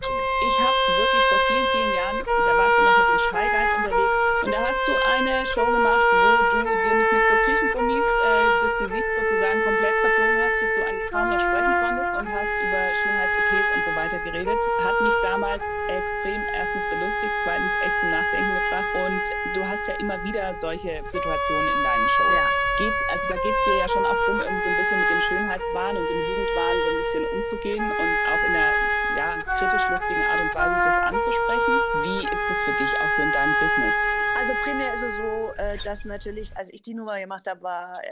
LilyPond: \new Staff \with { instrumentName = "oboe" } { \time 4/4 \tempo 4 = 54 c''2 ais'4 gis'8 ais'8 | c''4 ais'4 a'4 ais'4 | a'2 f'4 gis'4~ | gis'4 ais'4 gis'2~ |
gis'2. cis''4~ | cis''4 c''8 ais'8 gis'4 ais'4~ | ais'4 gis'4. fis'8 gis'8 f'8 | ais'4 gis'2. | }